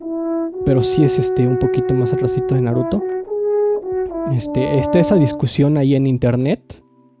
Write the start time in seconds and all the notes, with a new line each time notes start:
0.00 E4
0.52 F#4
2.70 E4
2.97 F#4
3.27 G#4
3.82 F#4
4.09 E4
4.37 D4